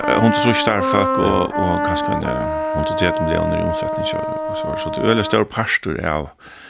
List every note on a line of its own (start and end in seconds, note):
0.01 0.75 D4
0.75 1.49 C4
1.50 2.23 D4
2.23 5.37 D#4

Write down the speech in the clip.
hund tror der folk, og, og kanskje en hund tror tret millioner i omsetning, så, så, så det er veldig større parster av,